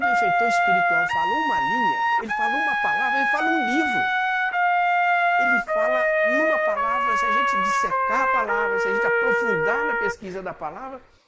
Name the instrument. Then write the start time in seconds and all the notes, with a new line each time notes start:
trumpet
0.00 F5
1.09 A#5
2.27 G#5
3.38 F#5
4.52 F5
5.67 D#5
6.76 C#5
7.90 C5
8.48 A#4